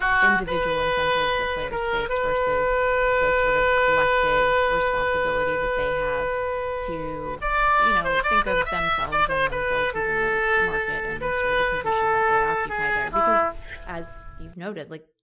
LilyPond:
\new Staff \with { instrumentName = "oboe" } { \time 4/4 \tempo 4 = 142 fis'4 b'2. | ais'4 b'2.~ | b'1~ | b'1~ |
b'4. d''4. c''8 d''8 | b'8 e''4 d''8 c''8 b'4 a'8~ | a'2~ a'8 b'4. | a'2 gis'4 e'4 | }